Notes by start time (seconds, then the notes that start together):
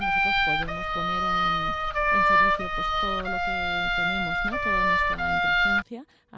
0.00 G5
0.67 D#5
1.94 D5
2.58 D#5
3.24 F5
4.51 D5
5.17 F5